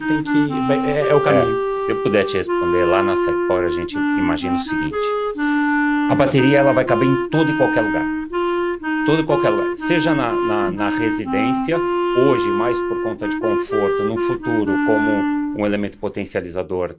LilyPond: \new Staff \with { instrumentName = "clarinet" } { \time 4/4 \tempo 4 = 123 dis'8 d'8 c'4 g'2~ | g'4 f'2. | d'4 c'8 dis'8 gis'4 d'4~ | d'4 dis'4 f'4 dis'4~ |
dis'4 f'4 dis'4 f'4 | dis'4 f'4 dis'4 c'4 | f'2. dis'8 f'8 | g'4 f'8 dis'8 d'2 | }